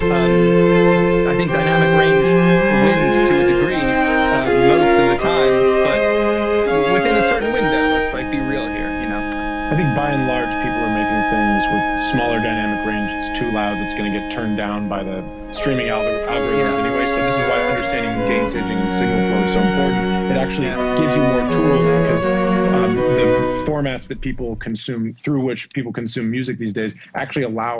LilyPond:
<<
  \new Staff \with { instrumentName = "violin" } { \time 4/4 \tempo 4 = 81 c''2 g''4 gis''4~ | gis''4 g''4 f''4 dis''4~ | dis''4 f''4 g''4 gis''4~ | gis''1~ |
gis''1~ | gis''4 dis''4 f''2~ | f''4 fis''2. | dis''4 cis''2 b'4 | }
  \new Staff \with { instrumentName = "violin" } { \time 4/4 a'2 c''2~ | c''4. ais'8 gis'8 ais'8 c''4~ | c''4 cis''8 c''8 ais'4 c''4~ | c''1~ |
c''1~ | c''2 cis''2~ | cis''8 b'8 ais'2. | fis'4 gis'4 fis'2 | }
  \new Staff \with { instrumentName = "viola" } { \time 4/4 f'2 g'2 | f'4 dis'4 f'4 g'4 | gis'2 dis'2~ | dis'1~ |
dis'1~ | dis'4 gis'2. | cis'1 | b4. ais16 gis16 ais4 dis'4 | }
  \new Staff \with { instrumentName = "cello" } { \time 4/4 f2 e4 f8 g8 | gis8 ais8 c'4 cis'4 c'4 | gis4 cis'4 dis'4 gis4~ | gis1~ |
gis1~ | gis2 cis'4. b8 | ais8 gis8 fis2. | b4 e4 fis4 b,4 | }
>>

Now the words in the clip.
Um, I think dynamic range wins to a degree uh, most of the time, but w- within a certain window. Let's like be real here, you know. I think by and large, people are making things with smaller dynamic range. It's too loud. That's going to get turned down by the streaming algor- algorithms Yeah. anyway. So this is why understanding gain staging and signal flow is so important. It actually Yeah. gives you more tools because um, the formats that people consume through which people consume music these days actually allow